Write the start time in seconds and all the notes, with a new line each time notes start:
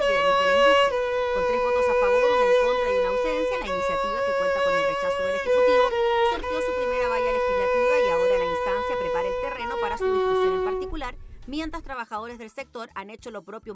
0.00 C#5
0.90 B4
3.66 C#5
5.45 B4
5.90 A#4
6.42 B4
9.58 A#4
9.99 F#4